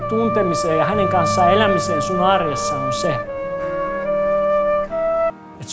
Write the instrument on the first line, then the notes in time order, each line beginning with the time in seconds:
flute
0.00 D5
3.25 C#5
4.04 D5
4.90 E5